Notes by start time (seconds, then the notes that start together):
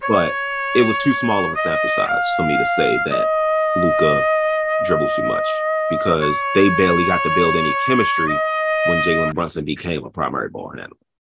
0.01 C#5
1.54 D#5
2.07 F5
3.10 D#5
6.20 C#5
8.26 D#5